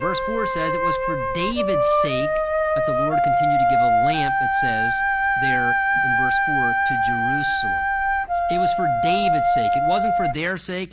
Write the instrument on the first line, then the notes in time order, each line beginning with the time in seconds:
flute
0.00 C5
1.55 D5
2.07 D#5
3.10 F5
4.12 G5
8.27 F5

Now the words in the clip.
Verse 4 says it was for David's sake that the Lord continued to give a lamp, it says there in verse 4, to Jerusalem. It was for David's sake. It wasn't for their sake.